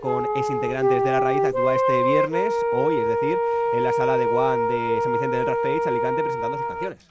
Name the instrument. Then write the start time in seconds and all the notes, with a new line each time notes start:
saxophone
0.00 G#4
0.76 G4
1.52 C5
2.30 A#4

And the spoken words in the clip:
con ex integrantes de La Raíz, actúa este viernes, hoy, es decir, en la sala de One de San Vicente del Raspage, Alicante, presentando sus canciones.